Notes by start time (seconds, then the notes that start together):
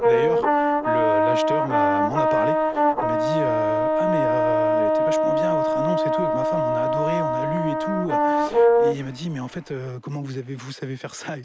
0.00 A#3
0.44 D4
0.83 D#4
1.68 D4
2.15 D#4
2.74 D4
3.00 D#4
8.08 D4
8.52 A#3